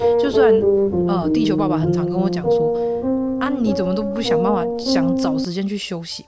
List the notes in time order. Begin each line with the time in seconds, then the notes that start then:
0.00 A#3
0.33 A3
0.61 G3
0.92 F3
1.21 D#3
1.82 F3
2.44 A#3
3.02 C4
3.65 C#4
4.24 A#3
4.85 C4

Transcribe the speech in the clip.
就算呃，地球爸爸很常跟我讲说，啊，你怎么都不想办法想找时间去休息？